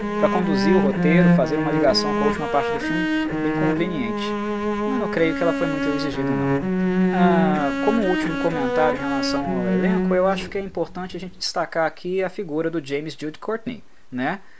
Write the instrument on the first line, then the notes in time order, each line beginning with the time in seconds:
cello
0.00 G#3
0.43 G3
0.95 F3
1.41 D#3
1.89 G#3
2.36 A#3
2.80 D#4
3.31 D#3
3.76 G#3
5.18 C#4
6.14 C#3
6.61 F#3
7.57 C#4
8.03 D#4
8.27 C#4
8.51 B3
8.96 C#4
9.45 F#3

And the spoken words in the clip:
conduzir o roteiro, fazer uma ligação com a última parte do filme bem conveniente. Mas não creio que ela foi muito exigida, não. Ah, como último comentário em relação ao elenco, eu acho que é importante a gente destacar aqui a figura do James Jude Courtney, né?